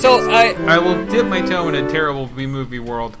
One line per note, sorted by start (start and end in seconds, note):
0.00 0.52 D3
0.00 0.53 A3
0.00 0.55 F#4
0.00 0.54 D5
0.54 0.80 E3
0.54 0.81 G3
0.54 1.06 E4
0.54 1.05 C5
0.80 1.02 F#3
0.80 1.07 A3
1.02 1.54 G3
1.02 1.31 B3
1.02 1.32 D4
1.02 1.57 B4
1.31 1.57 C4
1.31 1.57 E4
1.57 2.08 D3
1.57 2.11 D4
1.57 2.09 F#4
1.57 2.08 A4